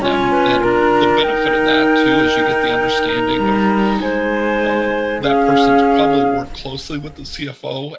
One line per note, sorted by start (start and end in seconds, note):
0.00 0.62 C#4
0.00 1.23 F4
0.00 0.31 C#5
0.00 0.62 G#5
0.31 0.61 B4
0.61 1.23 D4
0.61 3.97 A#4
0.61 1.23 A#5
1.23 3.37 D#4
1.23 5.20 D#4
1.23 3.07 G5
3.07 3.99 A#5
3.37 3.99 G3
4.00 5.22 G#3
4.00 5.21 C5
4.00 5.22 G#5
5.20 6.43 C#4
5.20 6.45 C#4
5.20 6.43 G#4
5.20 6.45 F5